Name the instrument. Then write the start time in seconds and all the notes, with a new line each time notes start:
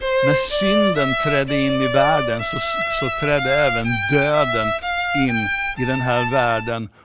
violin
0.00 C5
0.50 D5
0.95 E5
1.47 D5
2.38 E5
3.35 F5
3.84 G5
4.33 E5
4.81 F5
5.27 G5
5.76 A5